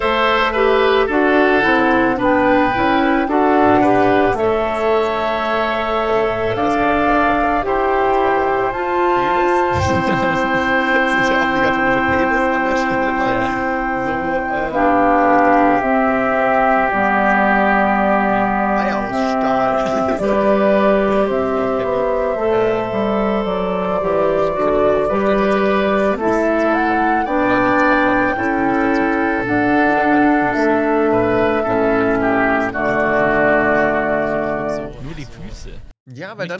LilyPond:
<<
  \new Staff \with { instrumentName = "flute" } { \time 4/4 \tempo 4 = 55 e''4 fis''4 g''4 fis''4 | e''2 f''4 g''4 | a''4 g''2.~ | g''4. f''4 e''4 d''8~ |
d''4. e''4 d''4 e''8~ | e''4. d''2~ d''8 | e''8 fis''8 g''2 fis''4 | e''2 d''2 | }
  \new Staff \with { instrumentName = "oboe" } { \time 4/4 c''8 b'8 a'4 b'4 a'8 b'8 | cis''2 d''4 c''4~ | c''1~ | c''4. g'2~ g'8~ |
g'2~ g'8 b'4 c''8~ | c''2. b'4 | a'4 d''4 a'2~ | a'8 b'8 a'8 g'8 fis'2 | }
  \new Staff \with { instrumentName = "clarinet" } { \time 4/4 a'8 g'8 fis'8 e'8 d'8 e'8 fis'8 g'8 | a'2. g'4 | f'4 e'2.~ | e'4. d'4 c'4 b8~ |
b4. c'4 g'4.~ | g'8 a'4. g'8 fis'8 g'4 | e'4 d'4 e'4 d'4~ | d'4 cis'4 a2 | }
  \new Staff \with { instrumentName = "bassoon" } { \time 4/4 a4 d'8 c'8 b8 cis'8 d'4 | a2 d'4 e'4 | f'4 c'2.~ | c'4. b4 c'4 g8~ |
g4. c'4 g4 c'8 | b8 a8 g8 fis8 e8 d8 g4 | a4 b4 cis'4 d'4 | a4 a,4 d2 | }
>>